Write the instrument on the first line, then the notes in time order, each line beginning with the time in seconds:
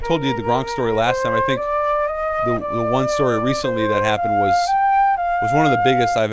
flute
0.01 A#4
1.05 C5
1.56 D5
2.07 D#5
2.60 D5
3.63 C5
4.15 F5
4.66 G5
5.16 F5